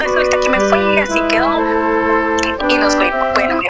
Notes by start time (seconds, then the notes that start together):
0.00 B3 F#4 B4 D5
0.54 G3 G4
1.07 G#3 E4 E5
1.52 A3 A4 C5
2.57 B3 D4 G4 D5
3.09 C4 E5
3.35 B3
3.48 E4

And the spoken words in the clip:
resulta que me fui, así quedó. Y nos fuimos. Bueno, me